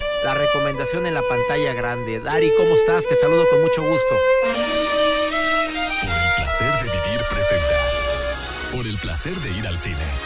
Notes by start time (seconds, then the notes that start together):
0.00 D5
0.74 B4
2.31 A4
3.04 B4
3.79 C5
4.54 D5
5.30 E5
5.74 F5
5.89 G5
6.07 F5
6.46 E5
6.86 D5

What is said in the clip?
La recomendación en la pantalla grande. Dari, ¿cómo estás? Te saludo con mucho gusto. Por el placer de vivir presenta. Por el placer de ir al cine